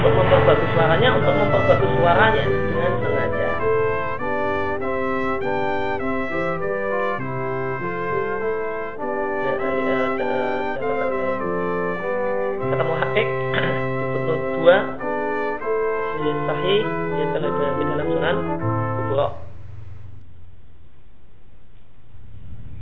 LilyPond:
<<
  \new Staff \with { instrumentName = "trumpet" } { \time 4/4 \tempo 4 = 100 e''2 f''8 e''8 d''4~ | d''4 e''8 d''8 c''4 d''4 | e''4 g''4 e''4 d''4 | c''2. d''4 |
e''4 g''4 f''8 e''8 d''4~ | d''4 e''2.~ | e''4 d''4 c''4 b'4~ | b'4 a'4 gis'4 a'4 | }
  \new Staff \with { instrumentName = "horn" } { \time 4/4 cis''2 d''4 g'8 a'8 | b'2 a'4 g'4~ | g'2~ g'8 c''8 b'4 | g'4 a'2 g'4~ |
g'2 c''4 a'4 | g'1~ | g'4 gis'4 a'2 | gis'4 a'8 f'8 e'2 | }
  \new Staff \with { instrumentName = "trombone" } { \time 4/4 a'2. d'4 | g'8 f'8 e'2 d'4 | c'4 d'4 c'8 g'4 f'8 | e'4 f'4 e'4 d'4 |
c'4 d'4 c'2 | b4 c'2.~ | c'4 d'4 e'4 f'4 | e'8 d'8 c'4 b8 c'16 d'16 c'4 | }
  \new Staff \with { instrumentName = "tuba" } { \time 4/4 a2 d'8 c'8 b8 a8 | g4 gis4 a4 b4 | c'4 b4 c'8 e8 g4 | c4 f8 g8 a4 b4 |
c'4 b4 a8 g8 f4 | g4 c2. | c'4 b4 a4 d4 | e4 f8 d8 e4 a,4 | }
>>